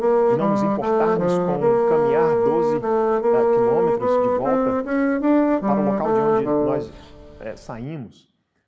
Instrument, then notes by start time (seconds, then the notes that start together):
bassoon
0.00 A#3
0.38 G3
0.80 A3
1.18 F3
1.60 A#3
2.81 A3
3.21 A#3
3.99 B3
4.43 C4
4.84 C#4
5.21 D4
5.61 G3
6.02 A3
6.42 D3